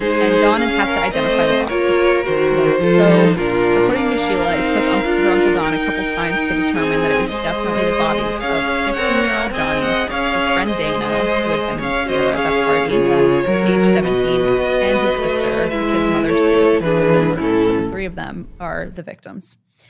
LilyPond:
<<
  \new Staff \with { instrumentName = "violin" } { \time 4/4 \tempo 4 = 107 c''4 f''4 dis''4 cis''4 | c''2 ais'4 f''4~ | f''2 g''2 | gis''4 dis''2 f''4 |
fis''4 gis''8 fis''8 f''4 dis''4~ | dis''4 f''8 dis''8 f''4 cis''4~ | cis''4 dis''2. | e''4 cis''4 b'4 a'4 | }
  \new Staff \with { instrumentName = "violin" } { \time 4/4 gis'4. ais'8 c''4 ais'4~ | ais'4 a'4 f'4 ais'4~ | ais'1 | gis'4 c''2 cis''4~ |
cis''4 dis''4 cis''4 c''4~ | c''4 cis''8 c''8 cis''4 gis'4 | ais'4 b'2.~ | b'4 a'4 gis'4 e'4 | }
  \new Staff \with { instrumentName = "viola" } { \time 4/4 dis'4 cis'4 c'4 f'4 | fis'4 f'8 dis'8 d'2 | dis'4 f'4 dis'2~ | dis'4 gis'2. |
ais'4 gis'2.~ | gis'4. fis'8 gis'4 f'4 | fis'1 | e'2 d'4 cis'4 | }
  \new Staff \with { instrumentName = "cello" } { \time 4/4 gis4 cis'4 a4 ais4 | dis4 f4 ais,4 ais4 | c'4 d'4 dis'2 | c'4 gis2 cis'4 |
c'8 ais8 c'4 cis'4 gis4~ | gis4 cis'2 cis4 | fis4 b,4 b4 a4 | gis4 a4 e4 a,4 | }
>>